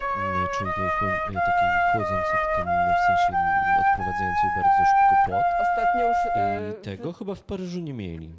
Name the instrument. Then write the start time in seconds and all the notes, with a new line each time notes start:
flute
0.00 C#5
0.64 D#5
1.35 F5
1.98 D#5
2.65 F5
3.31 G5
3.97 G#5
4.62 G5
5.30 F5